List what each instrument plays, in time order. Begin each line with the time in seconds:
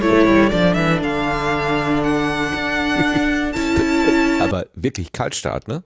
0.00 cello A3, viola E4, clarinet A4, violin C#5
0.26 cello G3
0.49 cello F3, viola D4, violin D5
0.73 cello E3, violin E5
1.01 cello D3, violin F5
2.03 violin F#5
2.54 cello D4
3.52 cello C#4, viola E4, violin A5